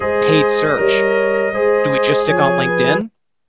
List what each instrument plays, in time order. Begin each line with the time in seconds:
0.00 tuba G#3, trombone G#4, horn C5, trumpet D#5
0.76 tuba G3, trombone A#4, horn C#5
1.52 tuba G#3, trombone G#4, horn C5
2.25 tuba F3, horn C#5, trumpet G#5
2.64 horn B4